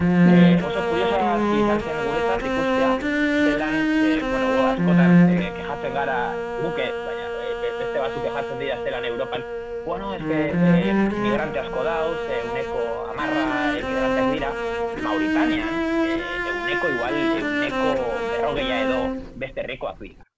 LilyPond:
\new Staff \with { instrumentName = "cello" } { \time 4/4 \tempo 4 = 100 f4 ais4 gis4 ais4 | c'4 d'4 dis'4 c'4 | f4 ais2.~ | ais1~ |
ais4 dis8 f8 g8 gis8 ais4~ | ais2 dis'8 d'8 c'4 | ais4 dis'4 e'4 f'4~ | f'8 e'8 d'8 c'8 ais4 c'4 | }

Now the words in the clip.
Eh, oso kuriosa izan zen guretzat ikustea, zelan, eh, bueno, gu askotan eh, kejatzen gara, guke, baina be- beste batzuk kejatzen dira zelan Europan, bueno, eske eh, imigrante asko dauz, eh, uneko amarra emigranteak dira, Mauritanian, eh, euneko igual, euneko berrogeia edo beste herrikoak dira.